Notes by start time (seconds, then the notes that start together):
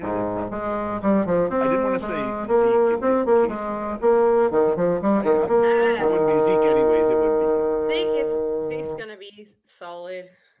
0.01 G#2
0.50 G#3
1.02 G3
1.26 F3
1.49 C4
2.00 G#3
2.48 A#3
3.01 C4
3.25 A#3
3.47 G#3
4.01 A#3
4.50 D#3
4.75 F3
5.01 G3
5.23 D#3
5.47 A#3
5.98 D#3